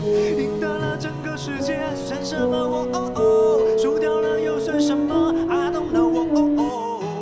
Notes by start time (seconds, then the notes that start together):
0.00 G#3
0.79 C#3
1.56 C#4
2.36 B3
3.15 A3
4.70 D4
5.11 E4
5.48 F4
5.92 E4
6.28 D4